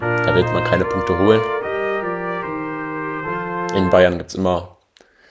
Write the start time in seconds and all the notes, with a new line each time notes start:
0.00 A#2 D4 F4 A#4
0.40 D#4 C5
0.80 A#3 F4 A#4 D5
1.23 A3
1.62 G3 G4 D#5
2.01 F3 D5
2.43 D#3 C5
3.23 F3 F4 A4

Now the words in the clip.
da wird man keine Punkte holen. In Bayern gibt es immer,